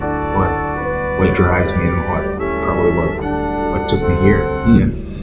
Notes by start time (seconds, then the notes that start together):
0.00 D4 F#4 A4 D5
0.76 B3 B4
1.60 G3 G4
2.37 C#4 A4 E5
2.80 F#3
3.19 D3 D4 F#5
3.99 A3 C4